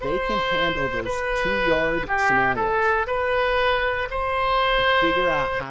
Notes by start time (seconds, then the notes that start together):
0.00 C5
1.04 B4
2.07 G4
2.55 A4
3.06 B4
4.10 C5